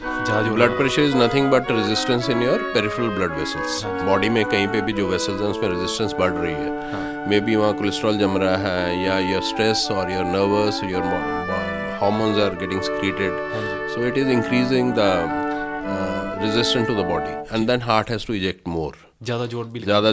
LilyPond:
<<
  \new Staff \with { instrumentName = "flute" } { \time 4/4 \tempo 4 = 110 b'4 dis''4 f''4 fis''4 | e''8 dis''4. cis''4 fis''4~ | fis''4 b'4 cis''4 fis''4~ | fis''1 |
a''4. g''8 fis''8 g''8 a''8 g''16 a''16 | g''8 fis''8 e''2 d''4~ | d''2 e''4 fis''4~ | fis''4 e''2 fis''4 | }
  \new Staff \with { instrumentName = "oboe" } { \time 4/4 fis'4 b'2 cis''8 dis''8 | cis''4. c''8 gis'4 cis''4 | fis'4 b'4 a'2~ | a'1~ |
a'1 | d''2 cis''4 a'4~ | a'2.~ a'8 g'8 | a'8 fis'8 b'4 a'2 | }
  \new Staff \with { instrumentName = "clarinet" } { \time 4/4 dis'4 fis'4 gis'4 fis'8 dis'8 | e'8 fis'8 gis'4 e'8 dis'8 cis'4 | d'8 cis'8 e'2 d'4~ | d'1 |
e'8 d'8 e'4 d'4 e'4 | d'4 b'4 a'8 g'8 fis'4~ | fis'2 cis'4 d'4~ | d'2 cis'4 a4 | }
  \new Staff \with { instrumentName = "bassoon" } { \time 4/4 b,4 b4 ais8 gis8 ais8 c'8 | cis'4 gis4 cis'8 b8 ais4 | b8 a8 gis4 a4 d4~ | d2. d'4 |
cis'2 d'4 cis'4 | b8 a8 g4 a4 d4~ | d2 a8 g8 fis8 e8 | d4 g4 a4 d4 | }
>>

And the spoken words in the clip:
blood pressure is nothing but resistance in your peripheral blood vessels body में कहीं पे भी जो vessels हैं उसमें resistance बढ़ रही है। मे बी वहाँ कोलेस्ट्रॉल जम रहा है या योर स्ट्रेस और your nervous your hormones are getting secreted so it is increasing the resistant to the body and then heart has to eject more ज़्यादा ज़ोर भी ज़्यादा